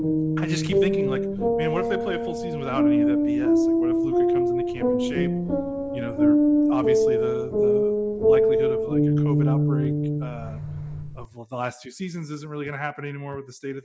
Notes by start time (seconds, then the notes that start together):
0.00 D#3
0.70 G3
1.40 A#3
2.75 D4
3.43 E4
4.11 F4
4.81 B3
5.14 F3
5.49 C#4
6.16 D4
6.82 A3
7.51 G#3
8.21 A3
8.88 D3